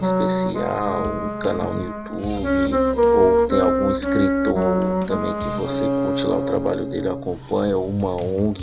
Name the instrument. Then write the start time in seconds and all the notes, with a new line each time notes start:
bassoon
0.00 F#3
0.53 G#3
2.42 C#4
2.71 C4
2.95 A#3
3.48 C4
4.01 C#4
4.54 F#3
5.08 G#3
5.62 C#3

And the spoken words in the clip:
especial, um canal no YouTube, ou tem algum escritor também que você curte lá o trabalho dele, acompanha, ou uma ONG